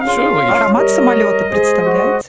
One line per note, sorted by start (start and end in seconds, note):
0.00 0.75 C#4
0.00 0.39 G#4
0.00 0.73 F5
0.06 0.76 F4
0.39 1.49 C#5
0.75 1.49 G3
0.75 1.50 A#4
0.75 2.21 D#5
1.49 2.21 G#3
1.49 1.85 G#4
1.49 2.21 C5
1.85 2.21 F#4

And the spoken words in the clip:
Все логично. Аромат самолета, представляете?